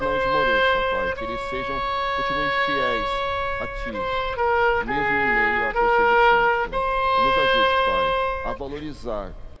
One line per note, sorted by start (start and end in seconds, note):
0.00 1.15 C5
1.16 3.93 C#5
3.93 4.36 C5
4.36 4.83 A#4
4.87 5.74 G#4
5.74 6.66 A#4
6.72 8.56 C5